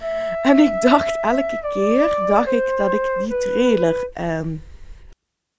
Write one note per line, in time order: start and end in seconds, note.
0.00 1.63 E5
1.63 2.45 D5
2.45 3.28 C5
3.29 4.11 B4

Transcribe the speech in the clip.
En ik dacht elke keer, dacht ik dat ik die trailer um,